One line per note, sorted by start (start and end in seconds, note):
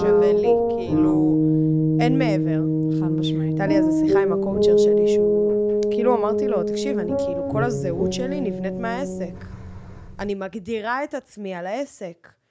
0.00 0.43 G#3
0.43 0.88 A#3
0.88 3.66 D#3
3.66 4.08 D#4
4.08 4.52 G3
4.53 7.08 G#3
7.08 7.52 C#4
7.52 7.96 C#3
7.98 9.31 F#3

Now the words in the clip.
שווה לי. כאילו, וואו. אין מעבר. חד משמעית. הייתה לי איזה שיחה עם הקואוצ'ר שלי, שהוא, כאילו אמרתי לו, תקשיב, אני כאילו, כל הזהות שלי נבנית מהעסק. אני מגדירה את עצמי על העסק.